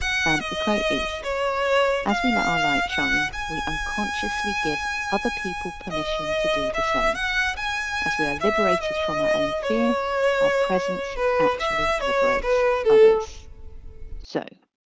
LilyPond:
\new Staff \with { instrumentName = "violin" } { \time 4/4 \tempo 4 = 145 fis''4 dis''2 cis''4~ | cis''4 f''2 fis''4 | gis''1~ | gis''2~ gis''16 dis''4.~ dis''16~ |
dis''16 e''4 fis''4 gis''4.~ gis''16~ | gis''16 e''4 dis''2 cis''8.~ | cis''2. b'4 | e''4 cis''4 b'4 a'4 | }